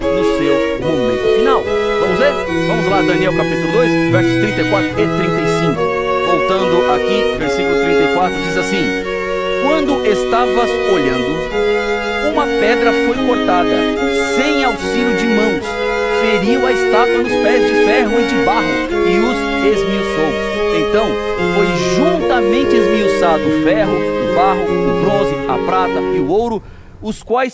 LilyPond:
<<
  \new Staff \with { instrumentName = "violin" } { \time 4/4 \tempo 4 = 73 cis''4 dis''4 e''4 fis''4 | gis''4 fis''4 e''4 cis''4 | dis''4 f''4 fis''4 cis''4 | dis''2 f''4 fis''4 |
dis''4 f''4 fis''4 f''4 | fis''4 gis''4 fis''4 f''4 | dis''2 f''8 dis''8 cis''4~ | cis''4 c''4 cis''4 ais'4 | }
  \new Staff \with { instrumentName = "viola" } { \time 4/4 gis'8 ais'8 b'2.~ | b'2. cis''4 | b'8 ais'8 gis'4 ais'2 | b'2. ais'4 |
gis'2 ais'4 b'4 | ais'4 gis'4 ais'8 c''8 cis''4~ | cis''4. c''4. ais'4~ | ais'4 gis'2~ gis'8 fis'8 | }
  \new Staff \with { instrumentName = "viola" } { \time 4/4 e'4 fis'4 gis'4 fis'4~ | fis'8 e'4 dis'8 gis'4 fis'4~ | fis'4 cis'2 fis'4~ | fis'2 gis'4 cis'4 |
dis'4 cis'2 gis'4 | fis'8. f'16 dis'4 cis'8 dis'8 f'8 cis'8 | ais'4 gis'4. fis'8 f'4 | dis'2 cis'2 | }
  \new Staff \with { instrumentName = "tuba" } { \time 4/4 cis'4 b8 a8 gis8 fis8 e8 dis8 | e4 b,4 e4 ais4 | b4 cis'4 fis2 | b4 ais4 gis4 ais4 |
c'4 cis'4 fis4 gis4 | ais4 b4 ais4 gis4 | g4 gis4 f4 ais8 gis8 | g8 dis8 gis8 fis8 f8 cis8 fis4 | }
>>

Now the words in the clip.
no seu momento final. Vamos ver? Vamos lá, Daniel capítulo 2, versos 34 e 35. Voltando aqui, versículo 34 diz assim: Quando estavas olhando, uma pedra foi cortada, sem auxílio de mãos, feriu a estátua nos pés de ferro e de barro e os esmiuçou. Então foi juntamente esmiuçado o ferro, o barro, o bronze, a prata e o ouro, os quais